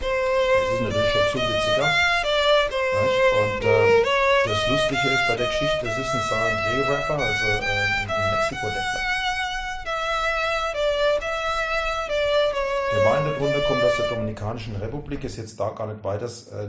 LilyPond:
\new Staff \with { instrumentName = "violin" } { \time 4/4 \tempo 4 = 134 c''2 d''4 dis''4 | f''4 d''4 c''2 | ais'4 cis''4 dis''4 f''4 | dis''4 e''2. |
fis''4 g''4 e''4 fis''4~ | fis''2 e''2 | d''4 e''2 d''4 | cis''2 d''2 | }